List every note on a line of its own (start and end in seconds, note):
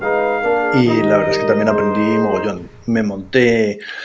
0.00 0.42 G#3
0.00 0.43 D#4
0.00 0.40 B4
0.00 0.85 F5
0.40 0.83 A#3
0.40 0.85 D4
0.40 0.60 A#4
0.60 0.82 G#4
0.83 1.24 D#3
0.83 2.57 D#4
0.83 1.25 G4
0.83 1.67 D#5
1.24 1.67 G3
1.24 1.68 A#4
1.67 2.52 G#3
1.67 2.55 G#4
1.67 2.52 C5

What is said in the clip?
Y la verdad es que también aprendí mogollón. Me monté